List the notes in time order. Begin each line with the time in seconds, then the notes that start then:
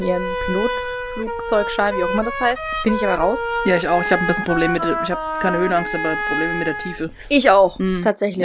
0.00 B4
1.26 A#4
1.90 B4
2.21 C#5
2.55 D#5
2.87 B4
3.18 A#4
3.85 G#4
4.47 F#4
4.77 E4
5.09 D#4
5.74 G#4